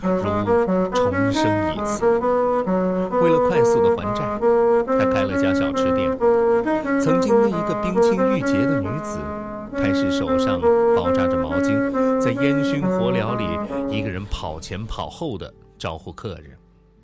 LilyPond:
\new Staff \with { instrumentName = "bassoon" } { \time 4/4 \tempo 4 = 136 fis8 gis8 ais8 fis8 b8 cis'8 dis'4 | gis8 ais8 b4 fis4 b4 | ais4 gis4 ais4 c'4 | cis'4 c'4 ais4 dis'8 cis'8 |
c'8 ais8 gis4 ais8 c'8 cis'4 | gis2 cis'4~ cis'16 c'8. | ais4 c'4 cis'4 c'4 | cis'4 fis4 gis4 cis4 | }